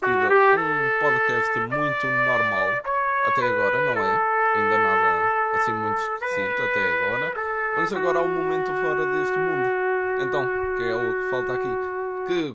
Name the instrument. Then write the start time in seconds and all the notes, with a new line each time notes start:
trumpet
0.02 F#4
0.30 G4
0.56 A4
1.70 D5
2.85 C#5
3.41 B4
3.95 A4
6.21 B4
7.36 A4
7.94 F#4